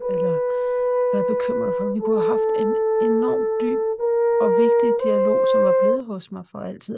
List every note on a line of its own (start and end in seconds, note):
0.00 2.00 B4
2.00 3.99 A4
3.99 4.99 A#4
4.99 5.99 C5